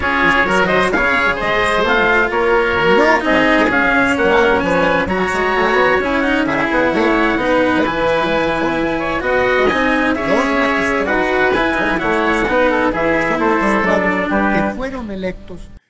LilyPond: <<
  \new Staff \with { instrumentName = "trumpet" } { \time 4/4 \tempo 4 = 130 cis''4. dis''8 f''4 dis''4 | f''4 cis''2 dis''4 | f''4 fis''4 gis''4 ais''4~ | ais''4 gis''8 fis''8 e''8 fis''4.~ |
fis''4 gis''2. | fis''4 gis''4 e''2 | fis''4 gis''4 fis''2 | e''4 c''4 d''4 b'4 | }
  \new Staff \with { instrumentName = "oboe" } { \time 4/4 gis'4 ais'8 c''8 cis''4 c''4~ | c''4 ais'2 gis'4~ | gis'4 ais'4 b'4 cis''4~ | cis''2 gis'4 cis''4 |
b'2.~ b'8 cis''8 | dis''2 cis''2 | b'2 cis''4 b'8 a'8 | gis'4 a'2 g'4 | }
  \new Staff \with { instrumentName = "cello" } { \time 4/4 f'4 fis'4 gis'2 | f'2 fis'8 f'8 dis'4 | cis'2. fis'4~ | fis'4 e'8 dis'8 e'2 |
dis'4 e'2. | fis'4 dis'4 gis'2 | fis'4 e'8 dis'8 e'4 dis'4 | e'2 d'2 | }
  \new Staff \with { instrumentName = "bassoon" } { \time 4/4 cis'4 fis4 cis4 gis4 | a4 ais2 c'4 | cis'4 ais4 f4 fis8 gis8 | a8 b8 cis'4. b8 a4 |
b4 e2. | b4 c'4 cis'2 | dis'4 e'4 a4 b4 | e4 a8 g8 fis4 g4 | }
>>